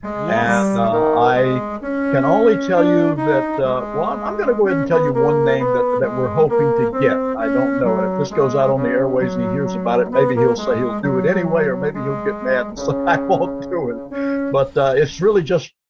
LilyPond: \new Staff \with { instrumentName = "bassoon" } { \time 4/4 \tempo 4 = 132 gis4 g4 dis4 gis4 | cis'2 d'4 dis'4 | gis2~ gis16 cis'8 b8 ais8.~ | ais16 b4 gis4 ais4 c'8.~ |
c'16 cis'4 fis4 gis4 cis8.~ | cis16 fis2 b8 ais8 gis8.~ | gis16 fis2 gis4.~ gis16 | cis2. cis'4 | }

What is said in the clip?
Yes. And uh, I can only tell you that, uh, well, I'm, I'm going to go ahead and tell you one name that, that we're hoping to get. I don't know. And if this goes out on the airways and he hears about it, maybe he'll say he'll do it anyway, or maybe he'll get mad and say I won't do it. But uh, it's really just,